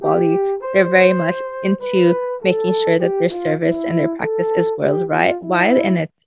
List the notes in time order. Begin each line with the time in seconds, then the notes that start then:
0.01 G4
0.60 C5
1.80 B4
2.42 A4
2.99 G4
3.29 F4
3.60 E4
4.19 A4
4.80 G4
5.11 F4
5.41 E4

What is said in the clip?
Bali, they're very much into making sure that their service and their practice is worldwide and it's